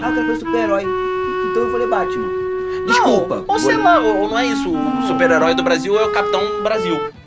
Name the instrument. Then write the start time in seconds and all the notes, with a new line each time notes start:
clarinet
0.00 D#4
0.42 E4
0.80 F#4
3.50 D#4
4.29 C#4
4.69 C4
5.89 G#4
6.69 A4